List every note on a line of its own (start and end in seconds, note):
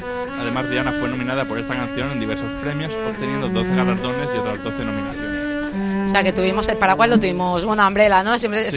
0.00 0.28 B3
0.28 0.56 C#4
0.56 1.14 D4
1.15 2.85 C#4
2.85 3.14 A3
3.16 3.43 G#3
3.43 3.97 F#3
3.97 4.54 B3
4.56 5.13 C#4
5.14 5.71 D4
5.71 6.29 G3
6.30 6.84 A3
6.84 7.42 D3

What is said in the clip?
Además, Rihanna fue nominada por esta canción en diversos premios, obteniendo 12 galardones y otras 12 nominaciones. O sea, que tuvimos el paraguas, lo tuvimos, bueno, Umbrella, ¿no? Siempre Sí.